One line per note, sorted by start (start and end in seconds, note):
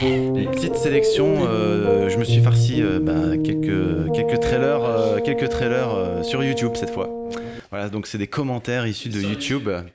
0.00 0.45 C3
0.45 0.68 C4
0.69 0.91 A#3
0.91 1.14 A3
1.15 1.38 G3
1.38 1.83 F3
1.84 2.26 A#3
2.26 2.71 A#2
2.73 4.06 D#3
4.06 7.58 A#3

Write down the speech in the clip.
une petite sélection. euh, je me suis farci euh, bah, quelques, quelques trailers, euh, quelques trailers euh, sur YouTube cette fois. Voilà, donc c'est des commentaires issus de YouTube.